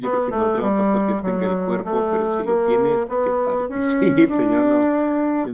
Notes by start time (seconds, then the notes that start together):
0.03 B3
0.30 A3
0.61 G3
1.22 F#3
1.84 A3
2.45 A#3
3.09 B3
3.68 C#4
4.28 D4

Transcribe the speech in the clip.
yo creo que encontrar un pastor que tenga el cuerpo, pero si lo tiene, que participe. Yo no, yo